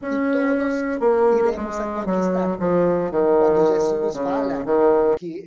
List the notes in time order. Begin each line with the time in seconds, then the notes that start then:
0.01 C#4
1.00 A#3
1.56 G#3
2.05 F#3
2.59 F3
3.11 D#3
4.13 C#3
4.66 D#3